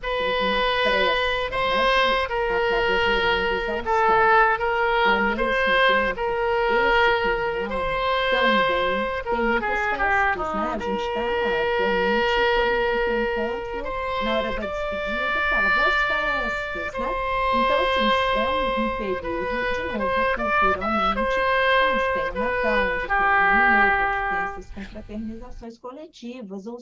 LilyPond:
\new Staff \with { instrumentName = "oboe" } { \time 4/4 \tempo 4 = 78 b'2 c''4 ais'4~ | ais'4 a'4 ais'4 c''4 | ais'2 c''2 | ais'8 gis'8 g'8 dis'8 ais'2~ |
ais'2 c''4 d''4~ | d''2 c''2~ | c''4 b'4 c''8 d''8 e''8 c''8~ | c''4 b'4 g'2 | }